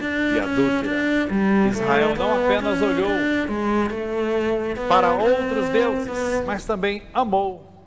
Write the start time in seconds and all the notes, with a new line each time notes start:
0.00 D4
0.43 C#4
0.84 D4
1.30 G3
1.73 A3
2.16 B3
2.60 C#4
3.05 D4
3.48 G#3
3.90 A3
4.76 B3
5.21 C4
6.07 B3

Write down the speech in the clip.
e adúltera. Israel não apenas olhou para outros deuses, mas também amou